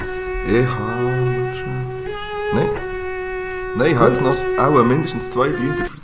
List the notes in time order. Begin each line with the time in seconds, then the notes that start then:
0.00 F#4
2.06 G#4
2.77 F#4
5.53 F4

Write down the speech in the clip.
ich habe... Warte schnell. Nein. Nein, ich habe jetzt noch auch mindestens zwei Lieder für